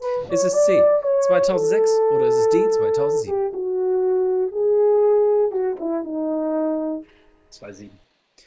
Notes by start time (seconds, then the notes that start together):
0.00 B4
0.29 C#5
0.53 D5
1.02 C#5
1.52 A4
3.27 G4
3.53 F#4
4.51 G#4
5.51 F#4
5.79 E4
6.04 D#4